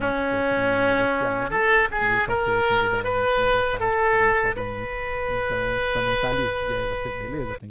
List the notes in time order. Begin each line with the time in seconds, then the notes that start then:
0.00 C#4
1.50 A4
1.91 G#4
2.28 A#4
3.04 B4
3.79 A4
4.56 B4